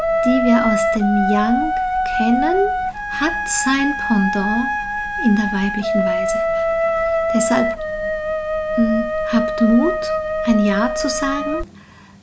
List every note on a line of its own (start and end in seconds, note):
0.00 0.97 E5
0.98 2.92 F#5
2.93 5.82 G#5
5.82 7.75 E5
7.76 11.63 D#5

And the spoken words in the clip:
die wir aus dem Yang kennen, hat sein Pendant in der weiblichen Weise. Deshalb hm, habt Mut, ein Ja zu sagen,